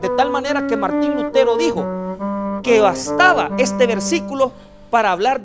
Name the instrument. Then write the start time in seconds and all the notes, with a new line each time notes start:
bassoon
0.00 B3
0.42 C#4
0.87 D4
1.32 A#3
1.74 F#3
2.17 G3
2.62 C3
3.04 D3
3.48 G3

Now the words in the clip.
de tal manera que Martín Lutero dijo que bastaba este versículo para hablar